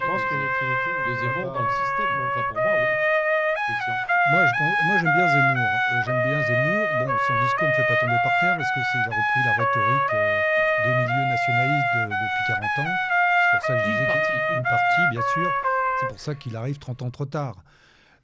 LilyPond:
\new Staff \with { instrumentName = "trumpet" } { \time 4/4 \tempo 4 = 119 c''2. cis''4~ | cis''4 dis''2 gis''8 fis''8 | f''4 gis''4 f''4 fis''4 | dis''2 cis''4 dis''4 |
f''4 fis''4 gis''4 cis''4 | dis''2 f''2 | fis''4 gis''8 fis''8 f''4 dis''4~ | dis''4 f''4 cis''4 c''4 | }